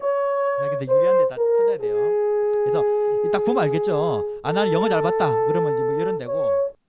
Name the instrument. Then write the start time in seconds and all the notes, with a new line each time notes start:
horn
0.00 C#5
0.87 C5
1.36 A#4
1.79 G#4
4.45 A4
6.25 C#5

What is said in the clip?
자기들 유리한 데 다 찾아야 돼요. 그래서 이딱 보면 알겠죠. 아 나는 영어 잘 봤다. 그러면 이제 뭐 이런 데고